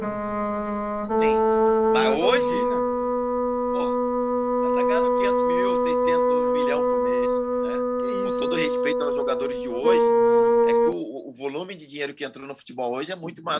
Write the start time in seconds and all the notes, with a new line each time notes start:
0.00 G#3
1.08 A3
2.18 B3
9.82 A#3